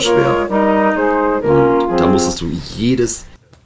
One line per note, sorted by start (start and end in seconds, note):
0.00 0.24 A#3
0.00 0.48 F4
0.00 0.47 A#4
0.00 0.50 C#5
0.24 0.47 G#3
0.48 0.95 G3
0.48 1.42 D#4
0.48 0.94 A#4
0.48 0.96 D#5
0.95 1.41 G#3
0.95 1.41 G#4
0.95 1.41 C5
1.41 1.88 A#3
1.41 1.88 C#4
1.41 2.36 F4
1.41 1.87 A#4
1.87 2.35 F3
1.87 2.35 C4
1.87 2.34 G#4